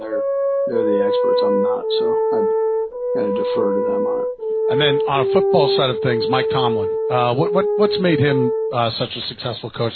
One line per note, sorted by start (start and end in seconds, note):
0.00 0.71 C#5
0.71 1.80 B4
1.80 2.89 A4
2.91 4.37 B4
4.39 5.12 A4
5.12 5.85 G4
5.85 7.31 A4
7.31 8.04 G#4
8.04 8.77 A4